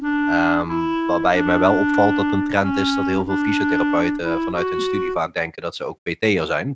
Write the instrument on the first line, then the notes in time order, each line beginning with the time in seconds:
clarinet
0.00 D4
0.65 E4
1.31 D4
2.60 C#4
3.25 D4
4.21 E4
4.53 F#4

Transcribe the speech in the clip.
Um, waarbij het mij wel opvalt dat een trend is dat heel veel fysiotherapeuten vanuit hun studie vaak denken dat ze ook PT'er zijn.